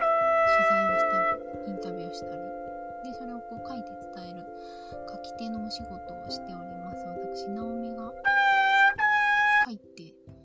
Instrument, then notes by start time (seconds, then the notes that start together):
trumpet
0.00 E5
1.38 F5
8.24 G5
8.97 G#5